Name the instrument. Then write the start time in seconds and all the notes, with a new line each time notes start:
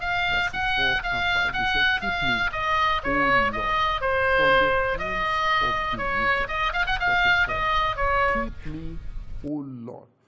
oboe
0.00 F5
0.53 F#5
1.03 F5
1.53 F#5
2.01 F5
2.52 D#5
3.03 C#5
3.52 D#5
4.01 C5
4.98 D#5
5.97 C#5
6.48 D#5
6.73 F5
6.86 F#5
7.00 F5
7.47 D#5
7.96 C#5